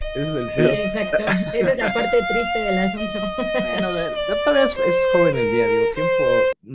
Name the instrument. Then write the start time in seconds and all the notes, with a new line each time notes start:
violin
0.01 D#5
1.78 F5
2.96 D#5
4.15 D5
4.75 C5
5.33 A#4
5.95 C5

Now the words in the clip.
Ese es el sí. Exacto, esa es la parte triste del asunto. Bueno, todavía es, joven el día, digo, tiempo,